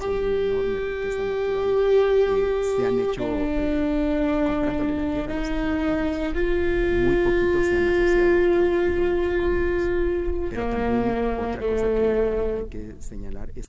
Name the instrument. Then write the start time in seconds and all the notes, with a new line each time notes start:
viola
0.00 G4
3.17 D4
5.27 D#4
6.33 F4
10.54 A#3
11.59 A3